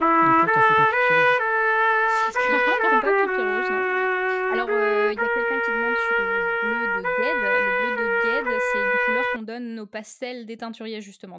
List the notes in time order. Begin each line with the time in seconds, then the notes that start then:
0.00 E4
0.46 A4
0.92 B4
1.39 A4
2.34 B4
2.79 A4
3.05 G4
3.26 F#4
4.67 G#4
5.17 A#4
7.03 B4
7.96 A#4
8.45 B4